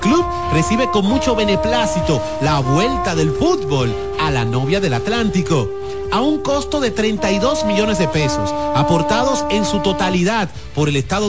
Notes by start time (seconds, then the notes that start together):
0.00 F4
1.08 D#4
2.61 F4
3.11 G4
7.16 D#4
8.16 D4